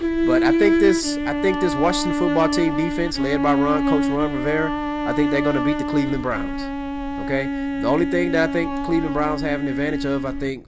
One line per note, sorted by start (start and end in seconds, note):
0.00 1.03 E4
1.03 3.13 D4
3.14 4.18 C#4
4.18 6.28 D4
6.33 10.50 C#4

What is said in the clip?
But I think this I think this Washington football team defense led by Ron Coach Ron Rivera, I think they're going to beat the Cleveland Browns. Okay, the only thing that I think Cleveland Browns have an advantage of, I think,